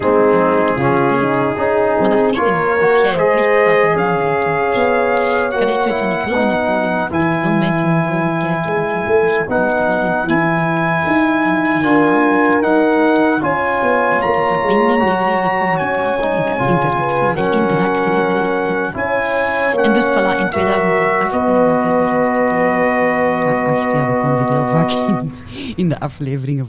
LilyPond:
<<
  \new Staff \with { instrumentName = "trumpet" } { \time 4/4 \tempo 4 = 76 gis'2. cis''4 | dis''4 f''2 fis''4~ | fis''4 gis''2. | fis''4 gis''2. |
fis''4 gis''4 ais''2 | gis''2 fis''2 | gis''4 fis''4 e''4 dis''4~ | dis''1 | }
  \new Staff \with { instrumentName = "horn" } { \time 4/4 dis'4 f'8 dis'8 gis'4 ais'4 | c''4 cis''2. | b'1~ | b'2. ais'4~ |
ais'4 cis''2.~ | cis''4. b'8 ais'2 | cis''2 ais'4 b'4~ | b'1 | }
  \new Staff \with { instrumentName = "trombone" } { \time 4/4 c'4 cis'4 dis'4 f'8 fis'8 | gis'2. fis'8 e'8 | dis'4 e'2. | dis'4 e'2 f'4 |
dis'4 f'2 fis'4~ | fis'8 dis'8 f'4 cis'2 | e'4 cis'4 fis'2~ | fis'1 | }
  \new Staff \with { instrumentName = "tuba" } { \time 4/4 gis4 cis4 cis'8 c'8 ais4 | gis4 cis'4 b4 ais4 | b4 e2 gis8 a8 | b4 e4 dis'4 d'4 |
dis'4 cis'8 b8 ais8 gis8 fis4 | cis'4 cis4 fis2 | cis'4 ais4 fis4 b4~ | b1 | }
>>